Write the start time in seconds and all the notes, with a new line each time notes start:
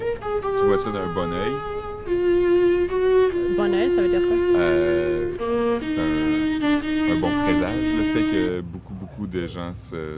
0.00 A#4
0.21 G#4
0.42 G4
0.83 G#4
2.06 F4
2.89 F#4
3.31 F4
5.38 A#3
5.81 D#4
6.60 D4
6.81 D#4
7.24 D4
7.66 D#4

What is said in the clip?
Tu vois ça d'un bon œil? bon oeil, ça veut dire quoi? Euh, c'est un, un bon présage, le fait que beaucoup, beaucoup de gens se...